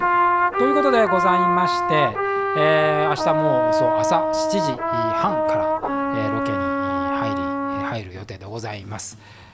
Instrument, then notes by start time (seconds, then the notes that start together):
trombone
0.00 F4
0.53 G4
1.06 F4
2.15 G4
3.18 D#4
4.78 E4
5.28 D#4
5.86 C#4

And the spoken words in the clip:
ということでございまして、えー、明日もそう朝7時半から、えー、ロケに入り入る予定でございます。